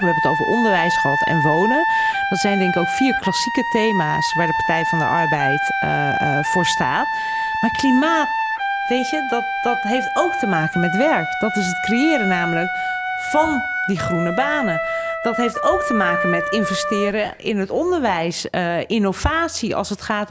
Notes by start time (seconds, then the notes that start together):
0.00 A5
2.13 G5
3.23 A#5
4.30 A5
5.38 G5
6.43 A5
8.58 G5
10.72 F#5
13.95 E5
15.54 D5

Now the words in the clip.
We hebben het over onderwijs gehad en wonen. Dat zijn denk ik ook vier klassieke thema's waar de Partij van de Arbeid eh, eh, voor staat. Maar klimaat, weet je, dat, dat heeft ook te maken met werk. Dat is het creëren namelijk van die groene banen. Dat heeft ook te maken met investeren in het onderwijs, eh, innovatie als het gaat